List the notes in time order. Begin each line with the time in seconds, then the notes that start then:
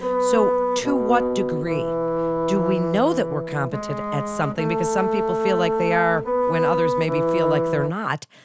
0.00 B3
0.82 B2
1.64 E3
3.71 G#3
4.56 A3
6.24 B3
7.06 E3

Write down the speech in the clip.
So, to what degree do we know that we're competent at something? Because some people feel like they are when others maybe feel like they're not.